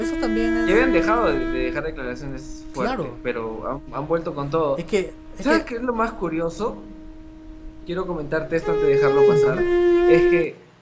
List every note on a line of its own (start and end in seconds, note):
0.00 1.80 E4
1.80 8.62 D#4
8.62 9.53 G#4
9.54 10.44 F4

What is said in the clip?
eso también es... ya habían dejado de, de dejar declaraciones fuertes, Claro. pero han, han vuelto con todo. Es que... es ¿Sabes que- qué es lo más curioso? Quiero comentarte esto antes de dejarlo pasar. Es que